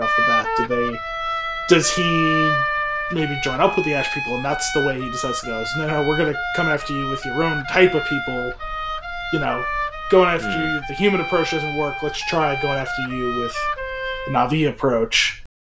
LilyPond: \new Staff \with { instrumentName = "oboe" } { \time 4/4 \tempo 4 = 133 d''4 a'8 d''8 e''2 | d''2. fis''4 | gis''2 fis''4 dis''4 | f''4 fis''4 f''4 dis''4 |
fis''4 f''2 dis''4 | f''4 d''4 dis''4 f''4 | g''2. gis''8 g''8~ | g''8 f''8 dis''4 d''8 c''4. | }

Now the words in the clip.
off the bat, do they? Does he maybe join up with the Ash people, and that's the way he decides to go? Is no, no, we're gonna come after you with your own type of people. You know, going after Hmm. you, the human approach doesn't work. Let's try going after you with the Na'vi approach.